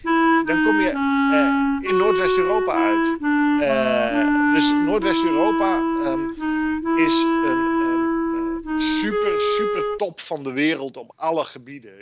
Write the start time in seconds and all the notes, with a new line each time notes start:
0.04 E4
0.44 D#4
0.91 C#4
1.82 F#4
2.71 E4
3.19 D4
3.64 A3
4.10 D4
4.98 E4
6.36 D#4
6.81 E4
8.62 D#4
9.07 G#4